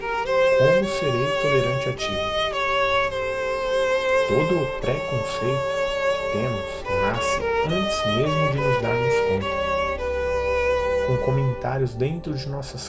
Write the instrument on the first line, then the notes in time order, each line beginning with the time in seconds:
violin
0.00 A#4
0.25 C5
0.82 C#5
1.98 D#5
2.52 C#5
3.09 C5
4.82 C#5
6.84 B4
7.14 C#5
7.40 A#4
7.69 D#5
8.25 C#5
8.57 B4
8.82 A#4
9.41 C#5
9.97 B4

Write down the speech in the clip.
como serei tolerante ativo? Todo o preconceito que temos nasce antes mesmo de nos darmos conta. Com comentários dentro de nossas